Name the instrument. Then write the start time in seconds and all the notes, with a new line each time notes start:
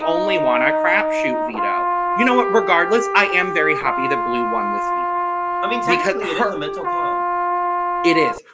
trombone
0.00 D#4
1.57 F4
2.29 G4
3.83 F4
6.09 G4
6.84 F4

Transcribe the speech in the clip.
only won a crapshoot veto. You know what? Regardless, I am very happy that Blue won this veto. I mean, because technically, it is her- a mental comp. It is.